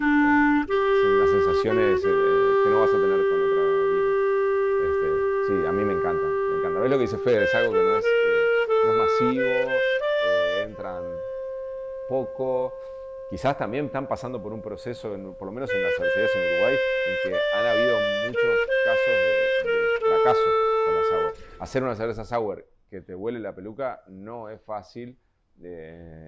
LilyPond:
\new Staff \with { instrumentName = "clarinet" } { \time 4/4 \tempo 4 = 90 d'4 g'4. fis'8 g'4~ | g'1~ | g'2. c''8 a'8 | ais'4 a'4 b'8 c''8 d''4 |
c''1~ | c''2.~ c''8 b'8 | c''2 d''4. ais'8 | c''4. ais'8 a'2 | }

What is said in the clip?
eh, son unas sensaciones eh, eh, que no vas a tener con otra birra. Este, sí, a mí me encanta, me encanta. ¿Ves lo que dice Fede? Es algo que no es, no es masivo, entran poco. Quizás también están pasando por un proceso, por lo menos en las cervecerías en Uruguay, en que han habido muchos casos de, fracaso con la sour. Hacer una cerveza sour que te huele la peluca no es fácil.